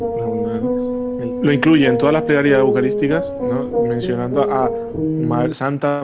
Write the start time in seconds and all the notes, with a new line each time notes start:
0.00 A#3
0.61 B3
1.82 A#3
2.45 G#3
3.09 C#4
3.39 B3
3.72 A#3
4.00 F#3
4.30 G#3
4.62 A#3
4.94 D#3